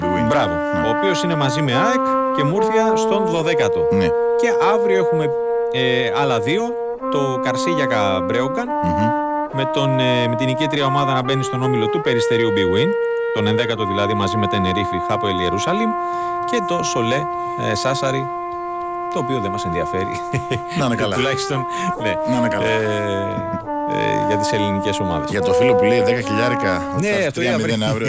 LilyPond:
\new Staff \with { instrumentName = "trombone" } { \time 4/4 \tempo 4 = 71 d'2 c'4 a4 | ais1~ | ais16 c'2 d'4 dis'8.~ | dis'8. f'8 g'8 gis'8 ais'4.~ ais'16~ |
ais'16 f'2.~ f'8.~ | f'1~ | f'4 g'8 f'8 dis'4 e'4 | d'2 b4 cis'4 | }